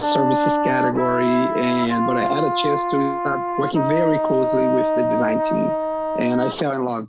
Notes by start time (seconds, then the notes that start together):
0.00 D4
0.95 E4
1.89 F4
3.74 D#4